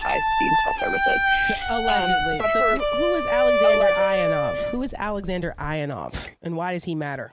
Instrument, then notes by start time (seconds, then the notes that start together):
violin
0.00 A5
0.78 G5
1.60 F#5
2.39 E5
2.78 D5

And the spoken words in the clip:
ties to the intel services. So, allegedly. Um, so, her, who, who is Alexander allegedly. Ionov? Who is Alexander Ionov, and why does he matter?